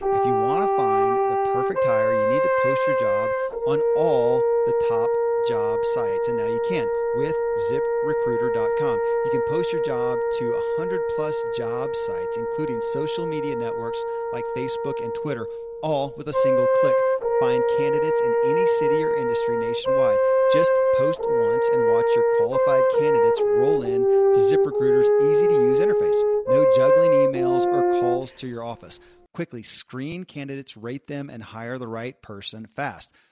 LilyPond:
\new Staff \with { instrumentName = "horn" } { \time 4/4 \tempo 4 = 68 g'2 c''2 | ais'1~ | ais'1~ | ais'1~ |
ais'2~ ais'8 c''4 ais'8~ | ais'2~ ais'8 c''4. | ais'4. c''8 ais'8 gis'8 g'4 | gis'2 c''4 f'4 | }